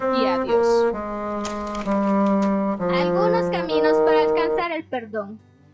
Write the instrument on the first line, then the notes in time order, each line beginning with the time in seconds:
bassoon
0.00 C4
0.47 A#3
0.92 G#3
1.85 G3
2.78 F3
3.68 D#3